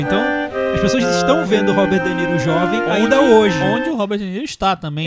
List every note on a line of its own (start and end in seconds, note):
0.00 0.49 B3
0.00 0.49 D4
0.00 0.51 D5
0.00 0.49 G5
0.49 0.98 C4
0.49 0.97 G4
0.49 1.47 C5
0.49 0.99 D#5
0.97 1.45 F3
0.97 1.46 G#4
0.97 1.49 F5
1.45 1.94 G3
1.45 1.96 D4
1.45 1.93 B4
1.45 2.46 G5
1.93 2.45 C4
1.93 2.45 D#4
1.93 2.66 C5
2.45 2.93 D4
2.45 2.93 F4
2.45 2.91 F5
2.72 3.43 A#4
2.91 3.42 D#4
2.91 3.91 D#4
2.91 3.40 G5
3.43 3.91 C4
3.43 3.91 C5
3.43 3.91 A5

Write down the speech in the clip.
Então, as pessoas estão vendo o Robert De Niro jovem ainda Onde- hoje. Onde o Robert De Niro está também.